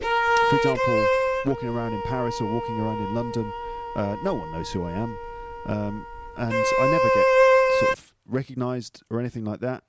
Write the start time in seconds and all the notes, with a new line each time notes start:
0.02 A#4
0.75 C5
1.47 A#4
6.50 C5